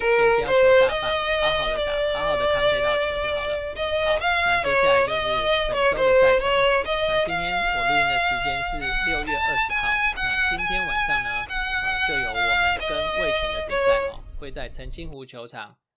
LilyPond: \new Staff \with { instrumentName = "violin" } { \time 4/4 \tempo 4 = 136 ais'4 c''4 dis''2 | d''1~ | d''8 dis''4 f''4 cis''4 dis''8~ | dis''4 cis''8 c''4 cis''4 dis''8~ |
dis''8 f''2.~ f''8 | fis''4 a''4 gis''4 fis''4 | gis''2 fis''2 | f''4 dis''2 cis''4 | }